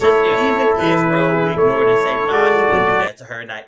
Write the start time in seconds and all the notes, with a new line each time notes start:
0.00 A3 E4 A4 C#5
0.78 E3 B4
1.14 G#4
1.54 A3 A4 C#5
2.30 G#3 F#4 D5
2.71 F#3